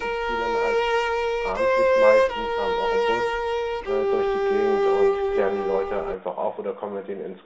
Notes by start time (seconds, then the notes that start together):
0.00 A#4
1.55 C5
2.29 A#4
3.85 G4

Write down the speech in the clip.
Die ziehen dann halt Abendlicht meistens, haben auch einen Bus äh, durch die Gegend und klären die Leute einfach auf oder kommen mit denen ins